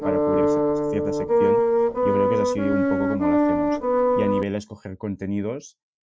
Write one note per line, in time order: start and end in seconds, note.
0.00 1.26 D3
1.27 1.90 A#3
1.93 2.56 B3
2.56 3.18 C#4
3.18 3.80 D4
3.80 4.43 B3